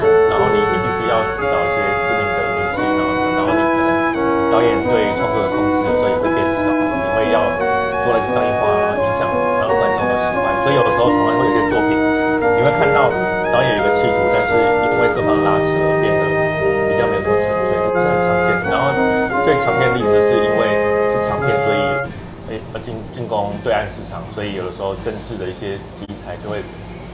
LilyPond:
<<
  \new Staff \with { instrumentName = "trumpet" } { \time 4/4 \tempo 4 = 87 fis''2 f''2 | fis''4 gis''4 fis''2~ | fis''4 gis''2 fis''8 gis''8~ | gis''2 ais''8 gis''4. |
ais''4 fis''4 f''4 fis''8 gis''8 | f''2 dis''2~ | dis''2 f''4 fis''4 | f''4 dis''2 f''4 | }
  \new Staff \with { instrumentName = "horn" } { \time 4/4 cis''1 | b'2 ais'4 b'4~ | b'2 cis''2 | dis''4 cis''4. dis''8 cis''8 b'8 |
ais'1 | b'4 ais'8 gis'8 g'2 | ais'4 c''2 ais'4 | gis'8 ais'8 c''2 cis''4 | }
  \new Staff \with { instrumentName = "trombone" } { \time 4/4 a'2 gis'2 | fis'4 e'4 cis'4 dis'8 e'8 | fis'8 dis'8 e'2 fis'4~ | fis'4 f'4 fis'4 f'4~ |
f'4 dis'4 d'4 dis'4~ | dis'4 d'4 dis'2~ | dis'4 gis'2 cis'8 dis'8 | f'8 fis'8 gis'2. | }
  \new Staff \with { instrumentName = "tuba" } { \time 4/4 a8 gis8 fis4 cis'2 | dis'4 e'2 b8 cis'8 | dis'8 b8 e'8 dis'8 cis'8 b8 ais4 | b8 gis8 cis'8 b8 ais8 b8 cis'4 |
d'4 dis'4 ais8 gis8 fis4 | gis4 ais4 dis2 | g4 gis8 fis8 f4 ais8 c'8 | cis'4 gis2 cis4 | }
>>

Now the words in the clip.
然后你你必须要找一些知名的明星，然后什么，然后你可能导演对创作的控制有时候也会变少，你会要做了一个商业化，然后影响让观众都喜欢，所以有的时候常常会有一些作品，你会看到导演有一个企图，但是因为各方的拉扯而变得比较没有那么纯粹，这是很常见的。然后最常见的例子是因为是长片，所以诶进进攻对岸市场，所以有的时候政治的一些题材就会